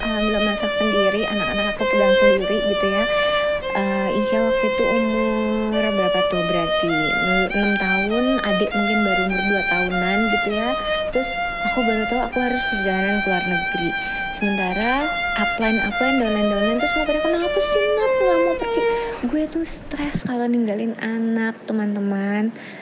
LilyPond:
\new Staff \with { instrumentName = "violin" } { \time 4/4 \tempo 4 = 100 dis''4 d''4 dis''4 c''4 | d''2 c''2~ | c''4. d''4 dis''4 f''8~ | f''8 g''4 dis''4 f''4 g''8~ |
g''8 f''4 dis''4 f''4.~ | f''8 g''2.~ g''8 | gis''8 g''8 f''4 g''8 f''8 dis''4 | f''8 dis''8 d''4 c''4 ais'4 | }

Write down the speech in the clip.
alhamdulillah masak sendiri anak-anak aku pegang sendiri gitu ya uh, Isya waktu itu umur berapa tuh? Berarti 6 tahun adik mungkin baru umur 2 tahunan gitu ya. Terus aku baru tahu aku harus perjalanan ke luar negeri. Sementara upline upline downline downline terus semua pada kenapa sih Nat? Nggak mau pergi? Gue tuh stres kalau ninggalin anak teman-teman